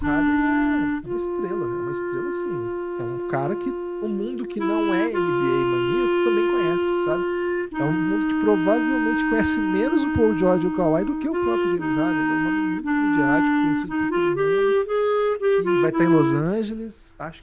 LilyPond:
\new Staff \with { instrumentName = "clarinet" } { \time 4/4 \tempo 4 = 117 d'2 f'2~ | f'1~ | f'4 e'4 f'2~ | f'2. dis'4~ |
dis'1~ | dis'2 f'4 dis'4~ | dis'4 d'2 dis'8 f'8 | g'4 gis'4 g'8 f'8 e'4 | }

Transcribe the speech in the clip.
Harden é, é uma estrela, é uma estrela assim. É um cara que o mundo que não é NBA maníaco também conhece, sabe? É um mundo que provavelmente conhece menos o Paul George e o Kawhi do que o próprio James Harden. Ele é um nome muito midiático, conhecido por todo mundo. E vai estar em Los Angeles. Acho